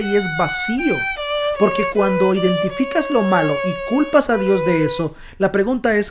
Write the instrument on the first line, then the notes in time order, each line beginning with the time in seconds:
violin
0.00 F#5
0.78 G5
1.16 D5
1.55 C#5
1.95 B4
2.35 D5
2.70 C#5
4.30 B4